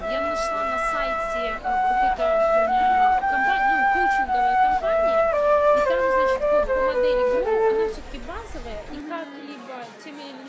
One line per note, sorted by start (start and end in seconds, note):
0.00 1.59 E5
1.62 2.15 F#5
2.17 2.67 E5
2.67 3.20 F#5
3.20 4.26 G5
4.26 4.79 F#5
4.80 5.32 E5
5.32 5.85 D5
5.85 6.38 C5
6.39 6.65 D5
6.67 6.92 C5
6.92 7.44 B4
7.44 7.97 A4